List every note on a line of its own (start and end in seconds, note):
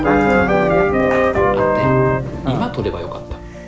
0.00 0.24 D4
0.00 0.46 G#4
0.00 0.22 B4
0.00 0.48 F5
0.25 0.47 C4
0.25 0.46 C5
0.46 0.69 B3
0.46 1.34 G4
0.46 0.90 D5
0.46 0.69 G5
0.69 0.91 G3
0.69 0.91 F5
0.91 1.34 C4
0.91 1.36 C5
0.91 1.33 D#5
1.33 1.78 G3
1.33 1.56 F4
1.33 1.80 B4
1.33 1.55 D5
1.56 2.23 D#4
1.56 2.25 C5
1.80 2.26 C3
1.80 2.24 G4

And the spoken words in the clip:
ああやったやった。あったやん。うん。今撮ればよかった。